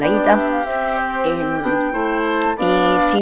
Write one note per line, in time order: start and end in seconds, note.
0.00 0.64 B3
0.00 0.64 D4
0.00 1.92 G4
0.00 0.33 D5
0.33 0.49 E5
0.50 0.65 F5
0.64 1.60 C4
0.64 0.97 E5
0.97 1.26 C5
1.26 2.22 G5
1.60 1.92 B3
1.60 1.91 D4
1.91 2.56 A3
1.91 2.55 E4
1.91 2.56 C5
2.25 2.57 A5
2.56 3.18 B3
2.56 3.18 D4
2.56 3.18 D5
2.56 3.18 F5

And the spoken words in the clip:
la guita. Em, y si